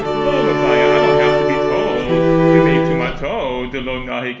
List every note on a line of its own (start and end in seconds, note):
0.00 2.04 D3
0.00 2.07 F#4
0.00 2.03 A4
0.00 2.08 D5
2.06 3.09 E3
2.06 3.09 E4
2.06 3.08 G4
2.06 3.10 B4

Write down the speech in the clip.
Lomabaya, I don't have to be told the meitumato the lo nahik.